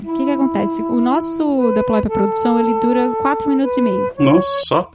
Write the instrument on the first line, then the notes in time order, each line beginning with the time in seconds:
saxophone
0.00 E4
1.55 B4
2.05 A4
3.60 B4
4.14 C#5